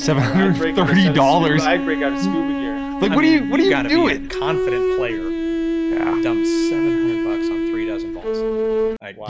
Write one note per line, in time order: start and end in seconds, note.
0.00 4.29 C#4
4.30 5.08 F#4
5.09 8.20 E4
8.23 8.96 A3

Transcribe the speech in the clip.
in the water? I'd break out of $730. I'd break out of scuba gear. like, I what mean, are you? What are you you gotta be doing? a confident player. Yeah, Dump 700 bucks on three dozen balls. Like, Wow.